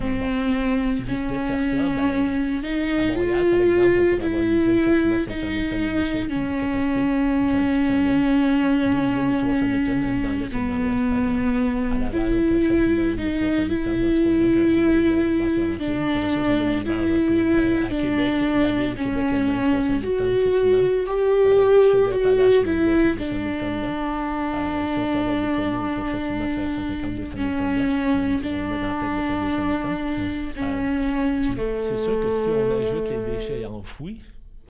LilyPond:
\new Staff \with { instrumentName = "viola" } { \time 4/4 \tempo 4 = 57 c'4 cis'4. dis'8 f'4 | e'4 dis'4 cis'2~ | cis'2 b4. e'8~ | e'8 dis'8 e'2 d'4 |
e'4 d'4 cis'4 fis'4 | g'4 fis'8 e'8 d'2~ | d'2 cis'4 d'4~ | d'4 cis'4 a2 | }